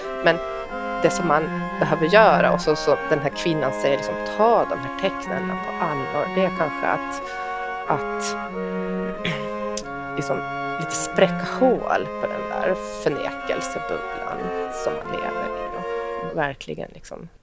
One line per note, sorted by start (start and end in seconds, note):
0.00 0.36 C4
0.00 0.65 G4
0.00 2.63 C5
0.00 0.68 E5
0.37 0.69 A#3
0.68 1.02 G#3
0.68 1.35 C4
0.68 1.33 F5
1.03 1.36 G3
1.35 1.68 F3
1.35 2.65 F4
1.35 2.60 G#5
1.68 1.98 G3
1.98 2.62 F3
2.60 3.27 A#3
2.60 2.98 D#4
2.60 3.29 C#5
2.60 3.25 G5
2.99 3.32 C#4
3.29 4.59 G#3
3.29 4.59 D#4
3.29 4.59 C5
3.29 5.22 G#5
4.59 5.25 C#4
4.59 5.24 F4
4.59 9.15 C#5
5.22 5.58 F#3
5.22 6.54 F#4
5.22 6.53 A#5
5.59 5.90 G#3
5.90 6.23 A#3
6.25 6.56 F#3
6.54 7.21 C#4
6.54 7.20 F4
6.54 7.22 G#5
7.20 7.87 A#3
7.20 7.85 F#4
7.20 7.85 F#5
7.85 8.48 G#3
7.85 8.51 G#4
7.85 8.50 F5
8.48 9.13 F#3
8.48 9.16 A#4
8.48 9.82 D#5
9.16 9.81 G#3
9.16 14.01 G#4
9.16 9.82 C5
9.81 10.79 C#3
9.81 11.78 C#5
9.81 11.76 F5
10.80 11.12 D#3
11.13 11.42 F3
11.42 11.75 F#3
11.76 13.06 G#3
11.76 13.08 C5
11.76 13.06 D#5
13.08 13.40 C#4
13.08 14.37 C#5
13.08 14.39 F5
13.40 13.73 C4
13.74 14.40 A#3
14.01 14.99 F#4
14.37 14.71 C4
14.37 14.69 A4
14.37 15.03 D#5
14.71 15.01 A#3
14.71 15.05 A#4
15.01 15.66 A3
15.01 16.34 F4
15.01 15.71 C5
15.01 15.51 F5
15.51 15.67 D#5
15.70 16.35 A#3
15.70 16.37 A#4
15.70 16.37 C#5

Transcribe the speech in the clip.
Men det som man behöver göra, och så, så den här kvinnan säger, liksom, ta de här tecknen på allvar, det är kanske att, att liksom, lite spräcka hål på den där förnekelsebubblan som man lever i och, och verkligen liksom